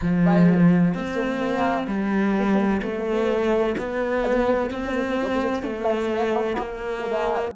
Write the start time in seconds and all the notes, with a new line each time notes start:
0.01 F3
0.94 C4
1.87 G3
2.81 A3
3.78 B3
4.70 C4
5.62 A3
6.58 A#3